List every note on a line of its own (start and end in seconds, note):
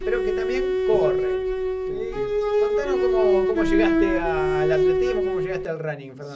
0.01 2.12 F#4
2.12 2.83 G#4
2.84 3.54 F#4
3.54 4.24 E4
4.24 5.65 F#4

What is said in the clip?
pero que también corre. ¿sí? Contanos cómo, cómo llegaste al atletismo, cómo llegaste al running, Fernando.